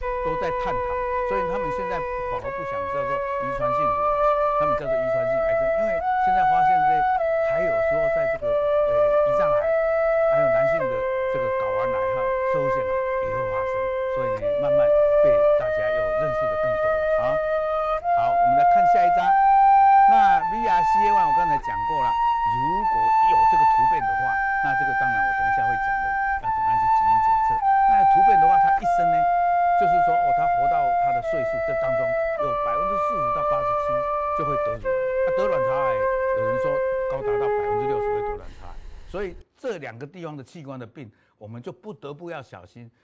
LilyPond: \new Staff \with { instrumentName = "flute" } { \time 4/4 \tempo 4 = 50 b'2 cis''4 d''4 | e''4 fis''4 e''4 d''4 | e''4 c''2. | d''4 dis''2 f''4 |
g''4 a''4 ais''4 a''4 | g''2 a''4 g''4 | f''2 e''4 d''4~ | d''4 c''2 gis'4 | }